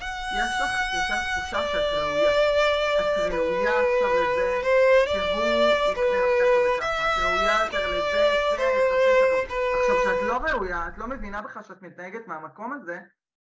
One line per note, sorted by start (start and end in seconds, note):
0.00 1.53 F#5
1.53 3.30 D5
3.31 4.62 B4
4.62 5.06 C5
5.06 5.94 D5
5.95 6.81 B4
6.81 7.69 E5
7.72 8.57 D5
8.57 9.45 C5
9.49 10.37 B4